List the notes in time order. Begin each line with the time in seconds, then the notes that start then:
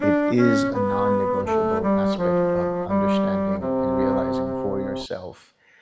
0.00 D4
0.37 C#4
0.73 B3
1.45 A3
1.82 G3
2.17 F3
2.88 G3
3.59 C3